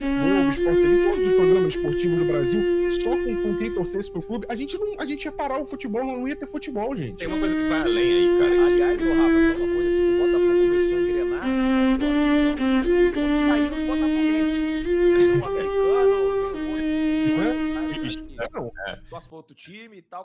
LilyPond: \new Staff \with { instrumentName = "viola" } { \time 4/4 \tempo 4 = 105 cis'4 f'4 fis'4 f'4~ | f'2. g'4~ | g'1~ | g'8. dis'4 f'2 e'16~ |
e'8. f'2.~ f'16 | c'4 d'4 c'8 f'8 d'4 | dis'2 f'4 g'4~ | g'4 dis'2. | }